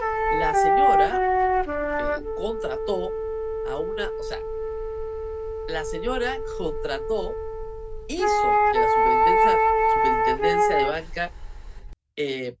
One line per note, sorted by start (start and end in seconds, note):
0.00 0.52 A4
0.52 1.07 G4
1.08 1.63 F#4
1.66 2.17 D4
2.17 8.17 A4
8.19 8.73 G#4
8.73 10.37 A4
10.38 10.93 G#4